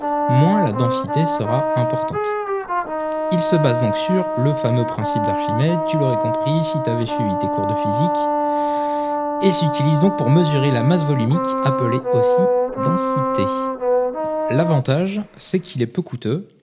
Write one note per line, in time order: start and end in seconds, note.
0.00 0.71 D4
0.73 1.07 C4
1.07 1.42 D4
1.42 2.12 D#4
2.12 2.46 G#4
2.46 2.64 G4
2.68 2.85 F4
2.86 4.97 D#4
4.98 5.66 D4
5.66 7.06 D#4
7.06 11.30 D4
11.32 12.02 C4
12.02 12.73 B3
12.73 13.78 C4
13.78 14.13 B3
14.13 14.84 D#4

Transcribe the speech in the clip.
moins la densité sera importante. Il se base donc sur le fameux principe d'Archimède, tu l'aurais compris si tu avais suivi tes cours de physique, et s'utilise donc pour mesurer la masse volumique, appelée aussi densité. L'avantage, c'est qu'il est peu coûteux.